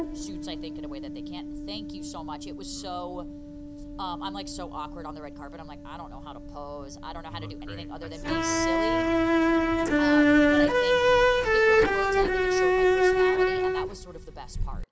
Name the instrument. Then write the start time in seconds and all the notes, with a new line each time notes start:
cello
0.00 D4
8.29 E4
9.89 D4
10.68 B4
11.44 A4
11.85 G4
12.25 F#4